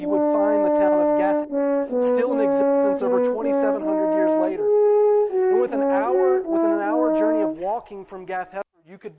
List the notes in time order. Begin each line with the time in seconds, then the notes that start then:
0.00 D4
1.49 C#4
1.89 B3
2.25 C#4
2.99 B3
3.40 C#4
3.77 D#4
4.54 G#4
5.29 F#4
5.67 C#4
6.05 F#4
6.43 E4
6.81 D#4